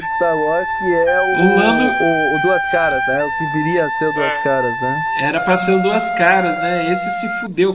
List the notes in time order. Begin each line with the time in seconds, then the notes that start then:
0.00 A5
1.06 G5
3.19 A5
5.35 F5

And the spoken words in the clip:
de Star Wars, que é o, O Lando- o, o Duas Caras, né? O que viria a ser o Duas Caras, né? Era pra ser o duas caras, né? Esse se fudeu